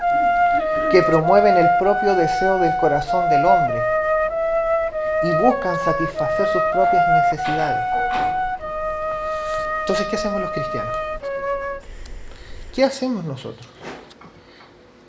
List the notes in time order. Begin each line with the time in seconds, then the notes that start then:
0.00 F5
0.59 D#5
1.22 F5
1.81 F#5
3.06 F5
3.67 D#5
4.29 E5
4.91 D#5
5.50 C#5
6.14 D#5
6.72 F5
7.35 F#5
8.59 D#5
11.21 C#5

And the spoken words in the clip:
que promueven el propio deseo del corazón del hombre, y buscan satisfacer sus propias necesidades. Entonces, ¿qué hacemos los cristianos? ¿Qué hacemos nosotros?